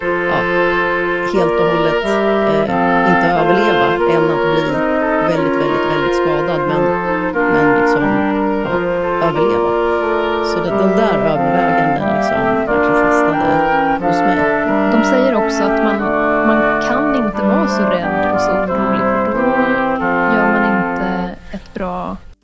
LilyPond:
<<
  \new Staff \with { instrumentName = "flute" } { \time 4/4 \tempo 4 = 90 c''2 d''4 e''4 | f''2 cis''4 dis''4 | cis''4 c''2 ais'4~ | ais'4 c''4 d''2 |
e''4 f''4 e''4 d''4 | g''4 f''8 e''2~ e''8 | d''2 b'8 c''8 d''4 | c''2 a'2 | }
  \new Staff \with { instrumentName = "oboe" } { \time 4/4 a'2 ais'2 | a'4 c''4 ais'4. a'8 | ais'2 a'4 f'4 | g'8 ais'4 a'8 ais'2~ |
ais'4 a'4 g'4 f'4 | ais'4 a'4 ais'4 a'8 g'8 | fis'2 d'4 g'8 f'8 | e'4 g'4 f'2 | }
  \new Staff \with { instrumentName = "clarinet" } { \time 4/4 f'2. g'4 | c'4 f'2 dis'4 | f'2~ f'8 dis'8 d'4~ | d'4 f'2. |
g'4 c'4 ais8 c'8 d'4~ | d'8 cis'8 d'2 cis'4 | a2 g8 a8 b4 | g4 c'2. | }
  \new Staff \with { instrumentName = "bassoon" } { \time 4/4 f2 ais4 g4 | f4 a4 ais4 c'4 | cis'8 dis'8 f'4 f4 ais4 | g4 f4 ais4 a4 |
g4 f4 g8 a8 ais4 | e4 f8 d8 g4 a4 | d2 g4 g,4 | c4 e4 f2 | }
>>